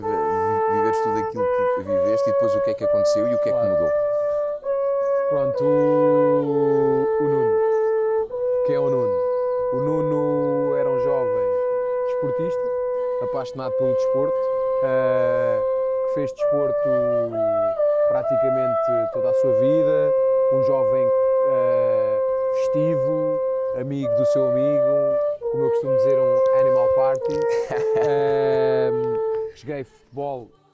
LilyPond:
\new Staff \with { instrumentName = "horn" } { \time 4/4 \tempo 4 = 65 a'4. b'8 cis''4 d''4~ | d''4 cis''4 b'4 a'4~ | a'4 b'2.~ | b'2~ b'8. c''4~ c''16~ |
c''4.~ c''16 d''4 e''8 d''8 e''16~ | e''8. c''2.~ c''16~ | c''2 d''4. ais'8 | c''4. ais'8 a'2 | }